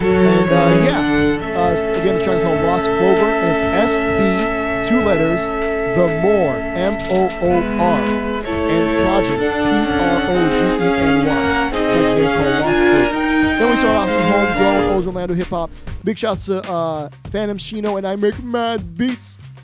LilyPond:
<<
  \new Staff \with { instrumentName = "violin" } { \time 4/4 \tempo 4 = 128 cis''2 fis''4 e''4~ | e''1~ | e''1~ | e''1~ |
e''2 cis''2 | fis''2. f''4 | fis''4 dis''4 f''8 fis''8 gis''4 | g''2 f''2 | }
  \new Staff \with { instrumentName = "violin" } { \time 4/4 a'4 gis'4 a'2~ | a'1~ | a'1~ | a'1 |
b'2 a'2~ | a'2 gis'2 | ais'4 gis'2 ais'4~ | ais'4 c''2 ais'8 gis'8 | }
  \new Staff \with { instrumentName = "viola" } { \time 4/4 fis'4 cis'4 d'4 cis'4~ | cis'1~ | cis'1~ | cis'1 |
b2 e'2 | d'2 dis'4 cis'4~ | cis'4 dis'4 cis'8 dis'8 f'4 | dis'2. d'4 | }
  \new Staff \with { instrumentName = "cello" } { \time 4/4 fis4 e4 d4 a4~ | a1~ | a1~ | a1 |
gis2 a2 | d'4 cis'4 c'4 cis'4 | ais4 c'4 cis'4 d'4 | dis'4 c'4 gis4 ais4 | }
>>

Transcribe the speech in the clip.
And uh, yeah, uh, again, the track is called Lost Clover, and it's SB, two letters, The Moor, M O O R, and Progeny, P R O G E N Y. Track again is called Lost Clover. Then we start off some homegrown Old Orlando hip hop. Big shouts to uh, phantomshino and IMAKEMADBEATS.